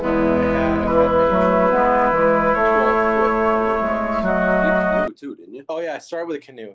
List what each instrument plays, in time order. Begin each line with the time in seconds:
0.00 bassoon E2, clarinet G#3, oboe B3, flute E4
0.85 bassoon E3, oboe E4, flute B4
1.30 bassoon F#3, clarinet A3
1.70 bassoon G#3, clarinet B3
2.11 bassoon E3, clarinet G#3
2.54 bassoon A3, clarinet A3, flute C#5
3.81 bassoon G#3
4.21 bassoon F#3, oboe F#4, flute D#5